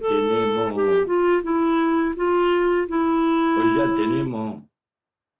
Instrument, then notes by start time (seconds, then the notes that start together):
clarinet
0.00 A4
0.74 G4
1.06 F4
1.43 E4
2.16 F4
2.88 E4